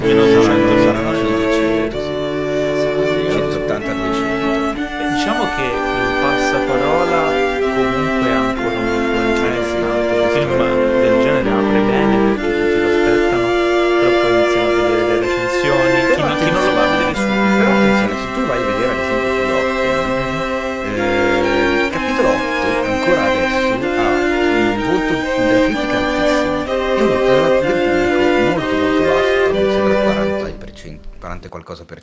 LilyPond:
<<
  \new Staff \with { instrumentName = "violin" } { \time 4/4 \tempo 4 = 63 a'8 b'8 cis''4 d''2 | e''4 fis''4 g''4 f''4 | e''4 f''4 d''4 c''4 | ais'4 f''2. |
a''4 g''4 f''4 e''4~ | e''2 f''8 g''8 gis''4 | g''4 f''4 g''2 | dis''4 f''4 dis''4 d''4 | }
  \new Staff \with { instrumentName = "violin" } { \time 4/4 e'4 a'2.~ | a'2 g'2~ | g'4 f'2. | g'4 a'4 d''2 |
c''4 d''4 b'4 c''4~ | c''2 ais'4 c''4~ | c''4. ais'4 c''8 d''4 | c''4. b'8 c''4 b'4 | }
  \new Staff \with { instrumentName = "viola" } { \time 4/4 cis'8 d'8 e'4 fis'2 | cis'4 d'2. | c'2 ais4 c'4 | d'8 e'8 f'2.~ |
f'8 e'8 d'4 g'2~ | g'2 f'4 dis'4~ | dis'4 f'4 dis'4 d'4 | g'4 f'4 g'2 | }
  \new Staff \with { instrumentName = "cello" } { \time 4/4 a,4 a4 d2 | a4 d'4 b2 | c'4 a4 ais4 a4 | g4 d'4 ais2 |
f'4 b4 g4 c'4~ | c'2 cis'4 c'8 ais8 | c'4 d'4 dis'4 b4 | c'4 d'4 dis'8 f'8 g4 | }
>>